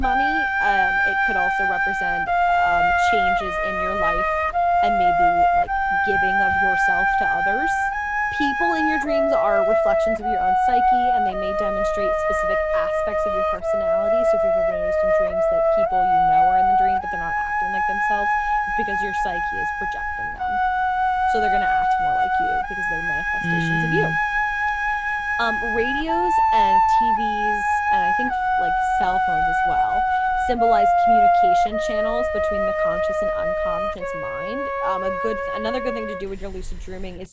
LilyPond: \new Staff \with { instrumentName = "flute" } { \time 4/4 \tempo 4 = 53 g''2 f''4 dis''4 | f''4 g''2 gis''4 | e''4 fis''4 dis''2 | e''4 dis''8 e''8 fis''4 gis''4~ |
gis''2 fis''2 | gis''2. a''4 | gis''4 fis''2 f''4 | dis''2 cis''2 | }